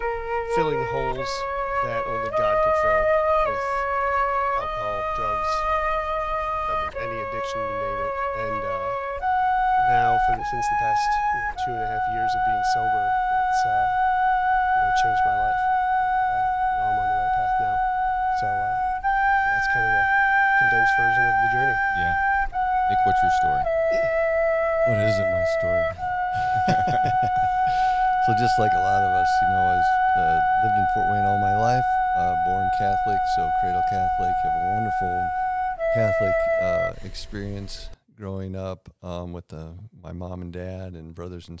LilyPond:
\new Staff \with { instrumentName = "flute" } { \time 4/4 \tempo 4 = 52 ais'4 cis''4 dis''4 cis''4 | dis''2 cis''2 | fis''4 gis''4 fis''2~ | fis''1~ |
fis''8 g''2. fis''8~ | fis''8 e''2 fis''4.~ | fis''1~ | fis''2. e''4 | }